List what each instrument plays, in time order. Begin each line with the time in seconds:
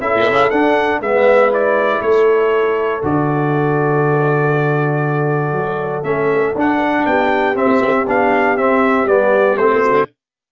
0.00 tuba C#4, trombone E4, horn A4, trumpet E5
0.50 tuba D4, trombone D4, trumpet F#5
0.99 tuba G#3, trombone B3, horn B4, trumpet E5
1.50 trombone E4, trumpet D5
1.98 tuba A3, horn A4, trumpet C#5
3.01 tuba D3, trombone F#4, trumpet D5
5.51 tuba F#3
6.03 tuba A3, trombone C#4, trumpet E5
6.55 tuba D4, trombone D4, trumpet F#5
7.05 tuba B3, horn G4, trumpet G5
7.54 trombone C4, tuba C4, trumpet E5
8.07 tuba B3, trombone D4, trumpet F5
8.57 trombone C4, tuba C4, trumpet E5
9.05 tuba G3, trombone B3, trumpet D5
9.56 tuba A3, trombone C4, trumpet C5
9.81 horn F#4